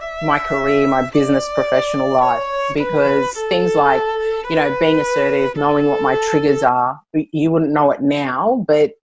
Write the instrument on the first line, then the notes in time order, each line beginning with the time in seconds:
violin
0.00 E5
1.13 D5
2.21 C#5
2.78 B4
3.34 A4
4.43 B4
5.56 A4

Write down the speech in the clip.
my career, my business professional life. Because things like, you know, being assertive, knowing what my triggers are, you wouldn't know it now, but